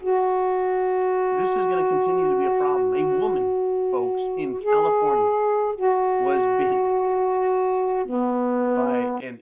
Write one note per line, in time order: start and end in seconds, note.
0.00 4.60 F#4
4.60 5.75 G#4
5.75 8.05 F#4
8.05 9.20 B3